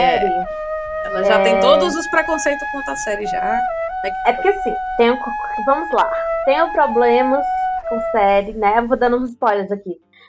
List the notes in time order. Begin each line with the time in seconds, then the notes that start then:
0.00 F#5
0.44 D#5
1.82 G#5
3.22 F#5
3.68 E5
3.88 F#5
5.06 G#5
5.98 E5
6.44 F#5
6.65 G#5
6.79 A5
6.90 G#5
7.35 F#5
7.82 E5